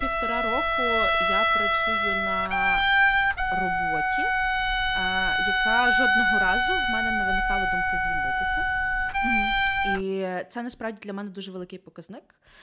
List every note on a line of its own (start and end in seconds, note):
0.00 2.48 E5
2.50 3.33 G5
3.36 9.13 F#5
9.13 9.97 G5